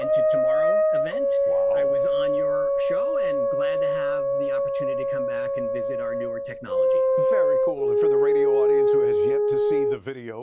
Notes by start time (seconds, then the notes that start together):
0.00 D#5
1.11 C#5
6.68 C5
7.77 G#4